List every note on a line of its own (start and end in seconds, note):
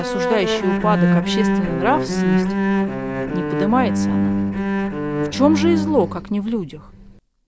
0.00 0.40 B3
0.40 0.59 A3
0.59 0.80 G3
0.83 1.23 F3
1.23 1.64 G3
1.66 2.07 C3
2.07 2.46 F#3
2.46 2.87 G3
2.87 3.28 C3
3.28 3.69 D3
3.70 4.52 G2
4.54 4.91 G3
4.91 5.32 D3
5.32 6.14 G2